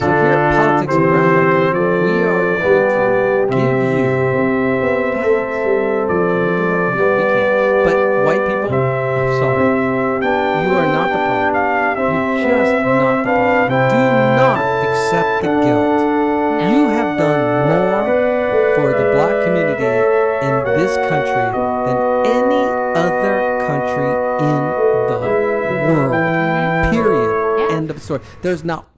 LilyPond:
<<
  \new Staff \with { instrumentName = "trumpet" } { \time 4/4 \tempo 4 = 69 a'4 c''4 d''2 | e''2. d''4~ | d''2 e''4.~ e''16 g''16~ | g''4~ g''16 f''8 e''4. f''8 g''16~ |
g''8. a''4 fis''2~ fis''16~ | fis''4.~ fis''16 e''2 fis''16~ | fis''8. dis''2.~ dis''16~ | dis''4 e''4 g''4 cis''4 | }
  \new Staff \with { instrumentName = "horn" } { \time 4/4 f'4 g'4 a'4 g'4~ | g'2 a'2 | g'1~ | g'2~ g'8. c''8 b'8 c''16~ |
c''8. a'2. d''16~ | d''2~ d''8. cis''4~ cis''16~ | cis''8. b'2.~ b'16~ | b'2.~ b'8 a'8 | }
  \new Staff \with { instrumentName = "trombone" } { \time 4/4 d'4 c'2 b4 | c'1 | b2 c'4.~ c'16 d'16~ | d'16 c'8 d'4 c'8 b8 c'8 d'8 e'16~ |
e'4.~ e'16 d'2 a'16~ | a'8. b'2 a'4 fis'16~ | fis'1~ | fis'4 e'2. | }
  \new Staff \with { instrumentName = "tuba" } { \time 4/4 d4 e4 f4 g4 | c4 c'8 b8 a8 g8 f4 | g2 c4 c'8. b16~ | b4.~ b16 c'2 c16~ |
c8. cis'4 d'2~ d'16~ | d'16 cis'8 b8 a8 gis4 a4 ais16~ | ais8. b2.~ b16~ | b8 a8 gis8 fis8 e4 a4 | }
>>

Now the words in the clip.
So here at Politics and Brown Liquor, we are going to give you a pass. Can we do that? No, we can't. But white people, I'm sorry, you are not the problem. You're just not the problem. Do not accept the guilt. No. You have done more for the black community in this country than any other country in the world. Period. Mm-hmm. Yeah. End of story. There's not